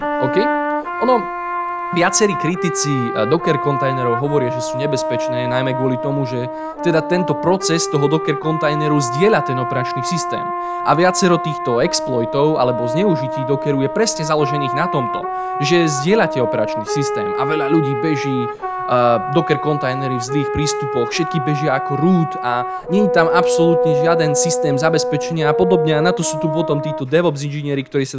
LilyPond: \new Staff \with { instrumentName = "trombone" } { \time 4/4 \tempo 4 = 71 d'4 f'2 g'4 | f'4 dis'2. | d'4 g'4 f'2~ | f'2 dis'2~ |
dis'4 f'4 fis'4 dis'4 | gis'2 fis'2 | gis'4 fis'2 b4~ | b2 ais4 dis'4 | }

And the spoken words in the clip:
OK? Ono, Viacerí kritici eh, Docker kontajnerov hovoria, že sú nebezpečné, najmä kvôli tomu, že teda tento proces toho Docker kontajneru zdieľa ten operačný systém. A viacero týchto exploitov alebo zneužití Dockeru je presne založených na tomto, že zdieľate operačný systém a veľa ľudí beží Docker kontajnery v zlých prístupoch, všetky bežia ako root a nie je tam absolútne žiaden systém zabezpečenia a podobne a na to sú tu potom títo DevOps inžinieri, ktorí sa